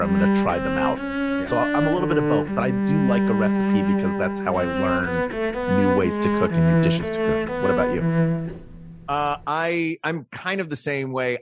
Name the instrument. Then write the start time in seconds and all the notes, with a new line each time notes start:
cello
0.00 G3
0.51 C4
0.97 C#4
1.48 D4
1.96 D3
2.47 G3
4.54 C4
5.05 B3
5.31 A3
5.54 B3
6.01 G#3
6.50 E3
7.01 A3
7.47 B3
7.98 E3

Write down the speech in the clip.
I'm going to try them out. Yeah. So I'm a little bit of both, but I do like a recipe because that's how I learn new ways to cook and new dishes to cook. What about you? Uh, I, I'm kind of the same way.